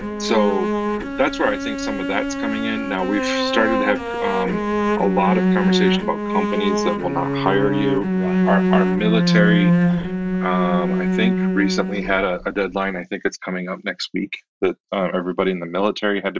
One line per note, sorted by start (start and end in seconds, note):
0.00 1.00 G#3
1.02 2.99 C#4
2.99 3.96 C4
3.96 4.46 A#3
4.50 4.99 G#3
4.99 5.99 F#3
6.00 7.00 G#3
7.01 8.01 C#3
8.03 8.98 F#3
8.98 9.98 F3
10.03 12.03 F#3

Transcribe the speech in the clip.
So that's where I think some of that's coming in. Now we've started to have um, a lot of conversation about companies that will not hire you. Right. Our, our military, um, I think, recently had a, a, deadline. I think it's coming up next week that uh, everybody in the military had to